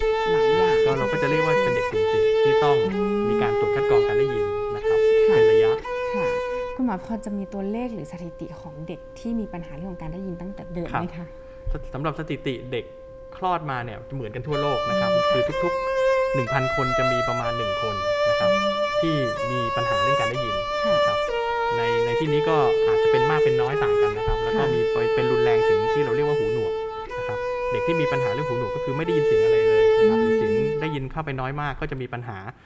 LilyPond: \new Staff \with { instrumentName = "violin" } { \time 4/4 \tempo 4 = 62 a'4 b'4 a'4 gis'4~ | gis'4 a'4 b'4 c''4~ | c''1~ | c''2. d''4 |
c''4 e''4 d''2 | cis''4 d''4 ais'4 a'4~ | a'8 gis'8 a'2. | b'2 a'2 | }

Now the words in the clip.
หลายอย่างก็เราก็จะเรียกว่าที่เป็นเด็กกลุ่มเสี่ยงที่ต้องอืมมีการตรวจคัดกรองการได้ยินนะครับค่ะเป็นระยะค่ะคุณหมอพอจะมีตัวเลขหรือสถิติของเด็กที่มีปัญหาเรื่องของการได้ยินตั้งแต่เดิมไหมคะสสำหรับสถิติเด็กคลอดมาเนี่ยเหมือนกันทั่วโลกนะครับอืมค่ะคือทุกๆ 1,000 คนจะมีประมาณ 1 คน นะครับอืมที่มีปัญหาเรื่องการได้ยินค่ะนะครับในในที่นี้ก็อาจจะเป็นมากเป็นน้อยต่างกันนะครับ แล้วก็ค่ะมีเป็นรุนแรงถึงที่เราเรียกว่าหูหนวกนะครับเด็กที่มีปัญหาเรื่องหูหนวกก็คือไม่ได้ยินเสียงอะไรเลยนะครับหรือเสียงได้ยินเข้าไปน้อยมากก็จะมีปัญหา